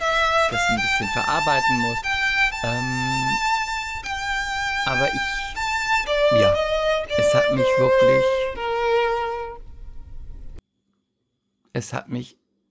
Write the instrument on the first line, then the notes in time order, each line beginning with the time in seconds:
violin
0.00 E5
0.52 F5
0.77 G5
1.02 A5
2.03 G5
2.51 A5
4.03 G5
5.55 A5
6.06 D5
6.54 D#5
7.09 D5
7.56 C5
8.55 A#4